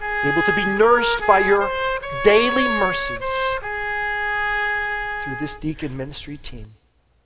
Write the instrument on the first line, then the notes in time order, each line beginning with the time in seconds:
oboe
0.00 G#4
0.82 A#4
1.20 G#4
1.59 C5
2.01 C#5
3.20 C5
3.61 G#4